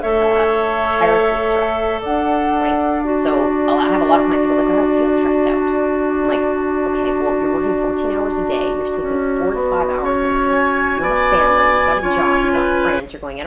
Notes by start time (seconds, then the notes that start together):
0.00 A3 A4 C#5 E5
2.01 D4 D5 F#5
3.02 F#4 A5
9.01 C#4
9.54 B3
10.00 C#4 C#5
10.49 G#5
11.01 B3 D5
12.01 C#4 F4 C#5
12.52 B4